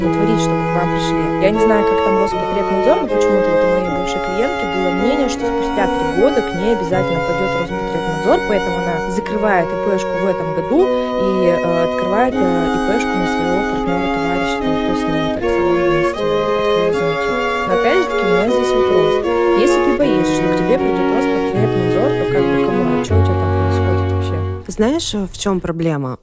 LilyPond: <<
  \new Staff \with { instrumentName = "violin" } { \time 4/4 \tempo 4 = 78 b'2 cis''4 dis''4 | c''4 f''2 fis''4~ | fis''4 f''4 fis''2 | cis''2 dis''2 |
fis''2 f''4 dis''4 | cis''4 dis''4 f''4 fis''8 f''8 | dis''4 cis''4 b'4 ais'4 | gis'2 fis'2 | }
  \new Staff \with { instrumentName = "saxophone" } { \time 4/4 gis'2 a'2 | gis'2. ais'4 | gis'8 ais'8 b'4 ais'2~ | ais'2 b'2 |
gis'1 | ais'8 cis''8 c''4 cis''2 | b'4 ais'8 gis'8 fis'2~ | fis'4 f'4 cis'2 | }
  \new Staff \with { instrumentName = "viola" } { \time 4/4 e'2. fis'4 | dis'4 cis'2.~ | cis'1 | fis'1 |
dis'2 cis'4 dis'4 | f'4 gis'2 ais'8 gis'8 | fis'4 f'4 dis'4 cis'4 | dis'4 cis'8 b8 ais2 | }
  \new Staff \with { instrumentName = "tuba" } { \time 4/4 e2 a4 fis4 | gis4 cis'4. b8 ais8 b8 | cis'4 cis4 fis2~ | fis2 b2 |
c'2 cis'4 c'4 | ais4 gis4 cis'8 b8 ais4 | b8 gis8 ais4 dis8 f8 fis4 | b,4 cis4 fis,2 | }
>>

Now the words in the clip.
натворить, чтобы к вам пришли. Я не знаю, как там Роспотребнадзор, но почему-то вот у моей бывшей клиентки было мнение, что спустя три года к ней обязательно пойдет Роспотребнадзор, поэтому она закрывает ИПшку в этом году и э, открывает э, ИПшку на своего партнера, товарища, там, кто с ней этот салон вместе открыл и замутил. Но опять же таки у меня здесь вопрос. Если ты боишься, что к тебе придет Роспотребнадзор, то как бы кому, а что у тебя там происходит вообще? Знаешь, в чем проблема?